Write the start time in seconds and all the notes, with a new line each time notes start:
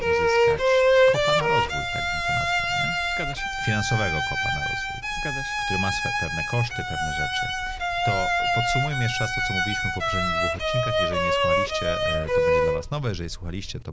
0.00 A#4
0.58 C5
1.14 D5
1.40 A#4
1.69 F5
3.36 G5
5.02 G#5
6.70 F#5
7.79 F5
8.90 F#5
9.99 E5
10.60 D#5
11.12 C#5
11.69 D#5
12.27 B4